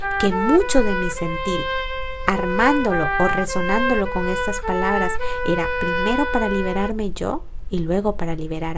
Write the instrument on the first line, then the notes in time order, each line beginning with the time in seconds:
oboe
0.00 G4
0.30 A4
0.59 B4
1.15 C5
2.33 B4
2.89 G4
3.47 C5
4.04 B4
4.63 A4
5.19 B4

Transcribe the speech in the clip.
que mucho de mi sentir armándolo o resonándolo con estas palabras era primero para liberarme yo y luego para liberar